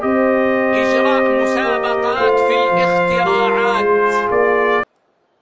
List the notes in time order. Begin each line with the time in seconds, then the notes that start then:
0.00 C4 G4 C5 D#5
1.62 A#3 A#4
2.15 A3 F4 C5 F5
2.70 F3
3.23 G3 A#4
3.74 G#3 G#4 C5
4.30 A#3 D5